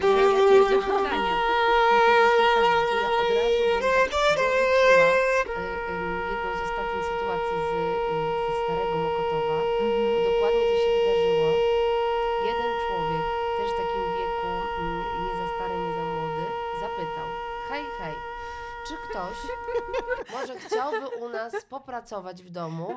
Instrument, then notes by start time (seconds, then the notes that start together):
violin
0.00 G4
1.10 A#4
3.80 C5
4.12 D5
4.36 C5
5.46 A#4